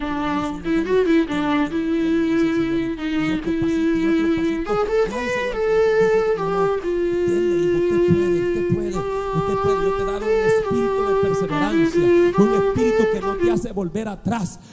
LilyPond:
\new Staff \with { instrumentName = "viola" } { \time 4/4 \tempo 4 = 141 d'4. e'8 fis'8 e'8 d'4 | e'2. dis'4 | e'2. gis'8 a'8 | b'4 a'2 g'4 |
f'1~ | f'4 g'2. | a'4 g'2 d'8 e'8 | f'4 g'4 a'4 g'8 f'8 | }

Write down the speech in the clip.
tú, ay, Señor, ya no, denle, denle, denle, dice el Señor. Y, otro pasito, y otro pasito. Ay, Señor, y dice, no, no, denle, hijo, usted puede, usted puede, usted puede. Yo te he dado un espíritu de perseverancia, un espíritu que no te hace volver atrás.